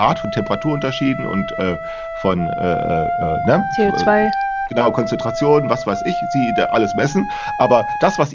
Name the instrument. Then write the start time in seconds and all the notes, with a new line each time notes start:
flute
0.00 E5
2.36 F5
3.51 G5
4.69 E5
5.88 F5
7.05 G#5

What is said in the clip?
Art von Temperaturunterschieden und äh, von äh, äh, ne? CO2. Genau, Konzentration, was weiß ich, sie da alles messen. Aber das, was